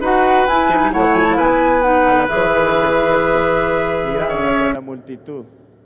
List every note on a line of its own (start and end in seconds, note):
0.00 0.46 D#4
0.00 0.47 F#4
0.00 0.90 B4
0.00 0.47 F#5
0.47 0.92 E4
0.47 0.70 E4
0.47 0.92 G#5
0.70 0.92 D#4
0.92 1.38 A3
0.92 1.82 E4
0.92 1.36 C#5
0.92 1.14 F#5
1.14 1.25 G#5
1.25 1.36 A5
1.36 2.28 B3
1.36 4.28 B4
1.36 1.81 G#5
1.81 2.27 D#4
1.81 2.26 F#5
2.27 4.31 E3
2.27 4.75 G#4
2.27 4.75 E5
4.28 4.75 C#4
4.28 4.73 C#5